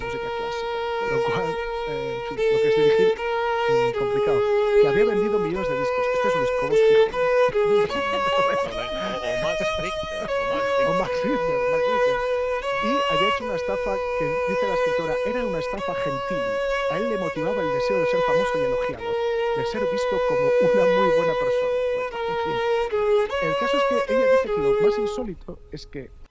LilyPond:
\new Staff \with { instrumentName = "violin" } { \time 4/4 \tempo 4 = 76 ais'2. a'4 | ais'4 gis'2 b'4~ | b'8 a'8 b'8 gis'8 cis''4 dis''4~ | dis''4 cis''4 b'2 |
cis''4 b'2. | cis''2 b'2 | ais'4 b'2. | ais'4 gis'8 cis''4 c''8 gis'4 | }